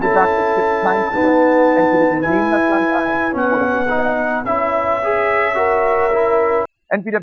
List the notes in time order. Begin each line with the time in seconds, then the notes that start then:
0.00 C#4 E4 A4 A5
1.12 B3 D#4 B4
2.22 E4 G#5
3.31 B3 C#4 F#5
3.88 D#4
4.45 C#4 E4 E5
5.03 G#4
5.54 F#4 A#4
6.12 E4